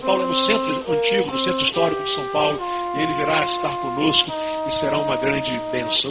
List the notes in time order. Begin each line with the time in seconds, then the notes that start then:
0.00 C4
0.84 A#3
1.29 C4
1.73 G4
2.58 F4
4.27 D#4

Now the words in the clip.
Paulo é no centro antigo, no centro histórico de São Paulo, e ele virá estar conosco e será uma grande bênção.